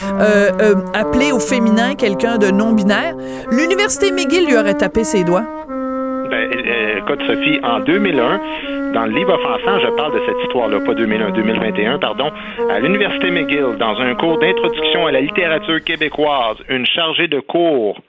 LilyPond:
\new Staff \with { instrumentName = "bassoon" } { \time 4/4 \tempo 4 = 122 g4 fis4 d4 g4 | c2. c'4 | cis'4 d'4 dis'4. c'8~ | c'4. gis4 cis'4 c'8 |
cis'8 dis'4 cis'4 b4 ais8~ | ais8 b4 cis'4 fis4.~ | fis8 gis4 ais8 c'8 cis'4. | gis4 ais4 dis4 gis4 | }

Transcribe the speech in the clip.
euh, euh, appelé au féminin quelqu'un de non-binaire, l'université McGill lui aurait tapé ses doigts. Ben, euh, écoute, Sophie, en 2001, dans le livre offensant, je parle de cette histoire-là, pas 2001, 2021, pardon, à l'Université McGill, dans un cours d'introduction à la littérature québécoise, une chargée de cours